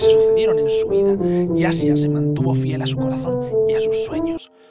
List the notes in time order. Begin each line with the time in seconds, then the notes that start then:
0.00 A3
0.88 G3
1.18 F3
1.48 E3
1.78 D3
2.37 C3
2.96 C4
3.24 B3
3.50 A3
4.11 E4